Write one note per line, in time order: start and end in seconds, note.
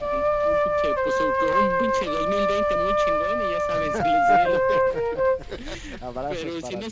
0.00 0.96 D5
0.96 2.04 C5
2.05 3.97 D5
3.98 4.44 F5
4.44 4.92 C5
4.94 5.16 A#4
5.16 5.40 C5